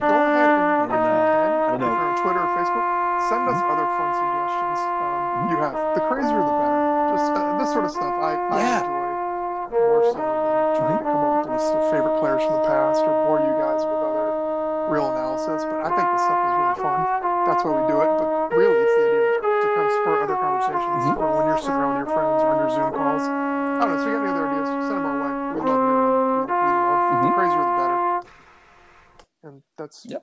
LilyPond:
\new Staff \with { instrumentName = "trombone" } { \time 4/4 \tempo 4 = 68 d'4 dis'4 f'2~ | f'2~ f'8 dis'8 d'4~ | d'4 f'2 ais8 dis'8~ | dis'8 d'8 dis'2.~ |
dis'2 f'4 fis'8 f'8 | dis'4 ais'4 gis'4 fis'8 f'8 | dis'8 cis'8 dis'4 cis'2~ | cis'4 c'4 f'2 | }